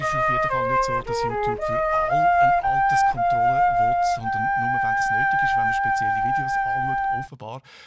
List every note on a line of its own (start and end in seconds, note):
0.00 0.49 D#5
0.49 1.02 C5
1.06 1.29 A#4
1.29 1.55 G#4
1.58 2.09 D#5
2.09 2.61 F5
2.62 3.14 G5
3.16 4.19 F5
4.19 7.28 G5